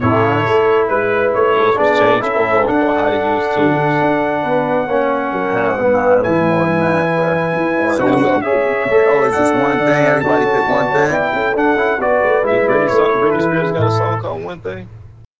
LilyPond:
<<
  \new Staff \with { instrumentName = "trumpet" } { \time 4/4 \tempo 4 = 135 cis''2 b'4 cis''4 | d''4 e''4 fis''2~ | fis''1~ | fis''2 gis''2~ |
gis''2 fis''4 e''4~ | e''4 fis''2 a''4~ | a''4 g''4 fis''4 d''4 | e''8 d''8 cis''4 b'4 a'4 | }
  \new Staff \with { instrumentName = "horn" } { \time 4/4 a'2 b'4. a'8 | gis'4 a'2.~ | a'2 b'4 cis''4 | ais'4 b'2.~ |
b'2. cis''4~ | cis''4 d''8 cis''8 d''4 a'4 | d''8 cis''8 d''8 a'4. b'4~ | b'4. a'4 gis'8 a'4 | }
  \new Staff \with { instrumentName = "trombone" } { \time 4/4 e'1 | d'4 e'4 d'2~ | d'2. cis'4~ | cis'4 b4 e'2~ |
e'2 fis'4 gis'4 | a'2. fis'4~ | fis'4 e'4 d'8 e'8 fis'4 | e'1 | }
  \new Staff \with { instrumentName = "tuba" } { \time 4/4 a,4 a4 gis4 a4 | b4 cis'4 d'2 | d4 d'4 b4 ais4 | fis4 b4 e2~ |
e4 e'4 d'4 cis'4 | a4 d'4 d4 d'8 cis'8 | b8 a8 b8 cis'8 d'8 cis'8 b8 a8 | gis4 a4 e4 a,4 | }
>>